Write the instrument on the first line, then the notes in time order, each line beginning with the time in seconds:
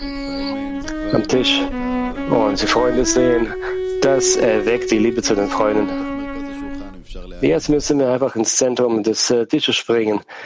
viola
0.00 C#4
0.83 D#4
1.31 C#4
1.71 B3
2.15 C#4
2.58 D#4
3.02 E4
3.48 F#4
5.21 C#4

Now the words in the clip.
am Tisch und die Freunde sehen, das erweckt die Liebe zu den Freunden. Jetzt müssen wir einfach ins Zentrum des äh, Tisches springen,